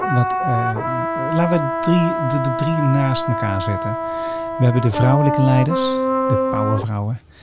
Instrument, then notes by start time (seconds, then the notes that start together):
trombone
0.00 F#4
0.77 E4
4.92 D4
5.67 C4